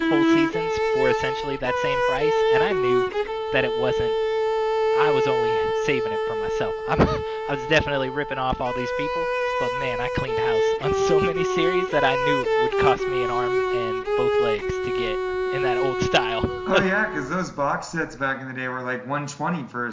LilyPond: \new Staff \with { instrumentName = "violin" } { \time 4/4 \tempo 4 = 111 e'4 a'2 b'4 | a'4 fis'8. gis'16 a'2~ | a'1~ | a'1 |
b'2. a'4 | g'4 fis'4 b'4 a'8 g'8 | fis'2 gis'4 fis'4~ | fis'1 | }